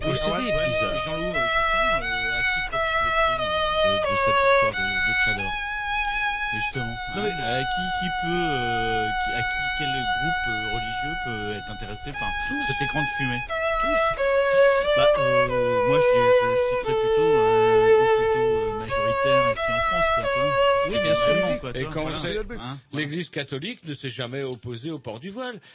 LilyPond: \new Staff \with { instrumentName = "violin" } { \time 4/4 \tempo 4 = 89 dis''2 e''4 fis''4 | e''4 dis''4 cis''4 fis''4 | gis''2 fis''2~ | fis''1~ |
fis''2 gis''2 | e''4 cis''4 d''8 cis''8 b'4~ | b'4 a'2. | cis''4 e''4 cis''4 d''4 | }